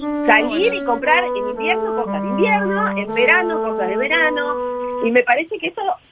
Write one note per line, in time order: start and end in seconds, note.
0.00 0.51 D4
0.51 1.02 C#4
1.03 1.54 B3
1.55 2.04 A3
2.04 3.06 G3
3.06 4.08 A3
4.08 5.10 B3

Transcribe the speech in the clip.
Salir bueno y comprar en invierno cosas de invierno, en verano cosas de verano. Y me parece que eso